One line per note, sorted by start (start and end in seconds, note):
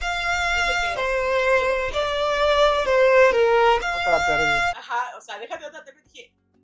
0.01 0.96 F5
0.96 1.91 C5
1.93 2.85 D5
2.85 3.32 C5
3.32 3.79 A#4
3.81 4.73 F5